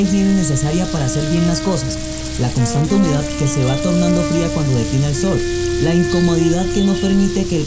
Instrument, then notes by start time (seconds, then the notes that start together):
viola
0.02 D#4
2.56 A#3
2.87 C4
3.19 D4
5.12 F4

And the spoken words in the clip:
higiene necesaria para hacer bien las cosas. La constante humedad que se va tornando fría cuando declina el sol. La incomodidad que no permite que el